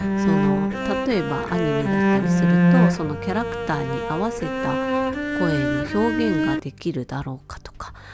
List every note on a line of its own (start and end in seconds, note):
0.00 0.71 G3
0.73 1.09 C4
1.11 1.48 A#3
1.49 1.84 A3
1.84 2.21 G3
2.21 2.94 F3
2.95 4.41 A#3
4.41 5.13 C4
5.13 5.86 D4
5.88 6.60 D#4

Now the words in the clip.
その例えばアニメだったりするとそのキャラクターに合わせた声の表現ができるだろうかとか